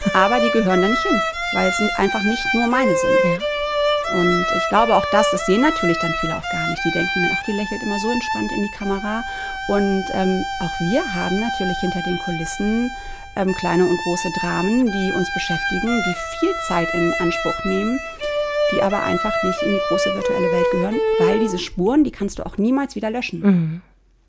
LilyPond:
\new Staff \with { instrumentName = "violin" } { \time 4/4 \tempo 4 = 89 d''4 e''4 f''4 g''4 | c''4 d''4 e''4 d''4 | e''4. f''8 g''4 a''4~ | a''4 g''2.~ |
g''1 | a''2 g''4. f''8 | e''2. d''4 | e''4 d''4 b'4 a'4 | }